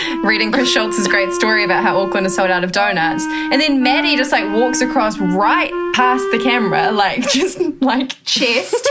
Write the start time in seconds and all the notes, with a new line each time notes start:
0.00 E4
0.54 F4
2.71 A#3
2.96 D#4
3.76 D4
4.31 D#4
5.13 D4
5.38 D#4
5.68 F4
5.97 G4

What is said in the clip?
reading Chris Schulz's great story about how Auckland is sold out of donuts. And then Maddie just like walks across right past the camera, like just like chest